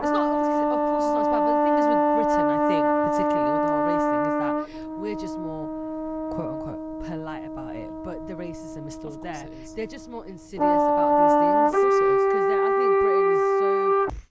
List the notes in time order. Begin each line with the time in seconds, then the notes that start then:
0.00 D4
4.66 D#4
10.58 D4
11.72 G4